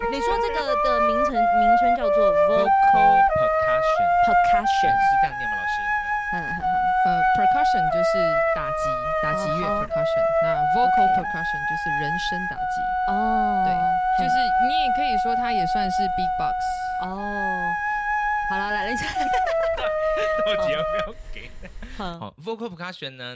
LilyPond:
\new Staff \with { instrumentName = "flute" } { \time 4/4 \tempo 4 = 91 ais'4 d''4 f''4 d''4 | g''4 dis''4 f''4 g''4 | gis''2 fis''2 | e''4 dis''2 e''4 |
fis''4 gis''2 fis''4~ | fis''1~ | fis''2 gis''2~ | gis''4 fis''8 e''8 dis''2 | }